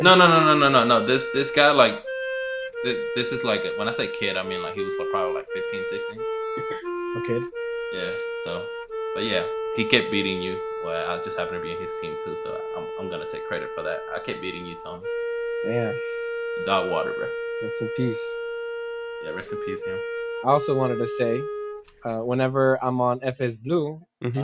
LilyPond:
\new Staff \with { instrumentName = "clarinet" } { \time 4/4 \tempo 4 = 88 f'4 ais'2 c''4 | ais'2~ ais'8 a'8 g'4 | ais'4 a'4 f'4 ais'4~ | ais'4 a'2.~ |
a'1~ | a'2 ais'2~ | ais'1~ | ais'8 gis'8 ais'4 gis'2 | }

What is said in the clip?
no, no, no, no, no, no, no. This this guy like thi- this is like when I say kid, I mean like he was like probably like 15, 16. A kid. Yeah. So, but yeah, he kept beating you. Well, I just happened to be in his team too, so I'm I'm gonna take credit for that. I kept beating you, Tony. Damn. Dog water, bro. Rest in peace. Yeah, rest in peace, him. I also wanted to say, uh, whenever I'm on FS Blue, Mhm.